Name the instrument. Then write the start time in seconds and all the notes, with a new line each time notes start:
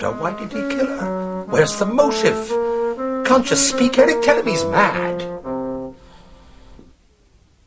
bassoon
0.00 G#3
0.51 C#4
0.99 F#3
1.46 G#3
1.96 A3
2.48 A#3
2.96 C4
3.44 C#4
3.70 C4
3.96 A#3
4.43 E3
4.91 F3
5.42 C3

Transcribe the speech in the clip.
her, why did he kill her? Where's the motive? Can't you speak, Eric? Tell him he's mad.